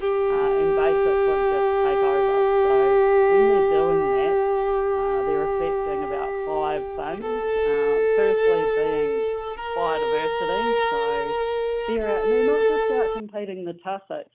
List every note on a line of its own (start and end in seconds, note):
0.00 7.20 G4
7.21 9.56 A4
9.56 11.96 A#4
12.01 13.20 A4